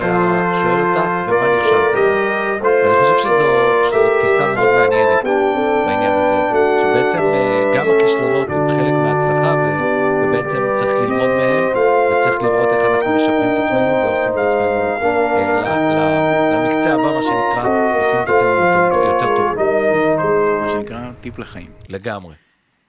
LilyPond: <<
  \new Staff \with { instrumentName = "trumpet" } { \time 4/4 \tempo 4 = 92 c''2 d''4 dis''4 | c''4 d''4 e''4 f''8 a''8 | g''2 fis''4 e''4~ | e''4 d''2.~ |
d''4 dis''4 f''4 d''4 | g''2 f''2 | g''2 ais''4 dis''4 | f''4 cis''4 dis''4 c''4 | }
  \new Staff \with { instrumentName = "horn" } { \time 4/4 a'2 ais'2 | c''4 ais'2 c''4 | g'8 a'8 b'4 fis'4 b'4 | a'8 g'8 fis'2 g'4 |
b'4 c''2 ais'4~ | ais'4 c''2 ais'4~ | ais'2. a'8 ais'8 | c''4. ais'16 gis'16 ais'4 gis'4 | }
  \new Staff \with { instrumentName = "trombone" } { \time 4/4 f'2. g'4 | f'2 g'4 f'8 e'8 | d'1 | cis'4 d'2. |
g'2 f'2 | dis'2. d'4 | dis'2~ dis'8 f'8 fis'4 | f'2 dis'2 | }
  \new Staff \with { instrumentName = "tuba" } { \time 4/4 f2 ais8 a8 g4 | a4 ais4 a8 g8 a4 | b8 c'8 b4 a4 g4 | a4 d2 b4 |
g4 c'4 a4 ais4 | dis'8 d'8 c'8 ais8 gis4 ais4 | dis4 dis'4. cis'8 c'8 ais8 | a8 f8 ais8 gis8 g8 dis8 gis4 | }
>>